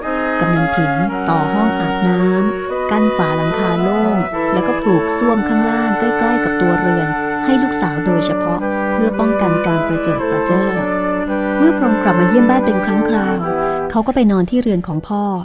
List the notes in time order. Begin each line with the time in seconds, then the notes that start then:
0.00 C4 D#4 G#4 D#5
0.54 C#4 F5
1.08 F#3 A#4 F#5
2.15 F#4 C#5
2.67 B3 B4 D#5
3.49 A3
3.74 G#3 B3 E5
4.01 F#3
4.31 E3 E4 A4
4.54 D5
4.61 G#4
4.82 A3 A4 C#5
5.36 D3 D4 F#5
8.04 F#3 D5
8.58 G3 G4 B4
9.12 G4 B4 D5
9.38 F4
9.65 G#3 E4 E5
9.93 D5
10.18 A3 A4 C5
10.46 G3
10.73 F#3 D4 D5
11.25 G3 G4 B4
11.81 A4 C5
12.07 F#3
12.31 G3 B4
12.61 G4
12.86 D3 A4
13.13 C4 F#4
13.38 E3 B3 E4 G4